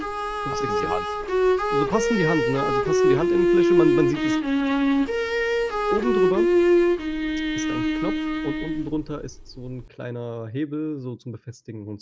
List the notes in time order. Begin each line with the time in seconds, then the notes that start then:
0.00 G#4
1.28 F#4
1.58 G#4
1.93 A#4
2.55 G#4
2.85 F#4
3.19 F4
4.15 D#4
4.42 C#4
5.07 A#4
5.70 G#4
6.02 F#4
6.34 F4
6.98 D#4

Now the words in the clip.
5, Passt 6 in die Hand. so passt in die Hand, ne? Also passt in die Handinnenfläche, man man sieht es. Oben drüber ist ein Knopf und unten drunter ist so 'n kleiner Hebel, so zum Befestigen und